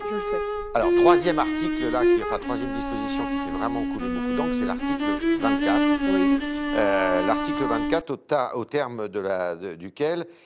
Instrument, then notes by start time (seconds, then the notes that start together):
viola
0.00 G#4
0.82 F4
1.21 D#4
1.99 F4
2.20 G#4
2.42 C#4
3.99 B3
4.79 C#4
4.99 D4
5.21 E4
5.39 C#4
5.59 D4
5.98 C#4
6.39 D4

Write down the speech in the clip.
Je le souhaite. Alors, troisième article, là, qui, enfin, troisième disposition qui fait vraiment couler beaucoup d'encre, c'est l'article 24. Oui. Euh, l'article 24, au, au terme de la, duquel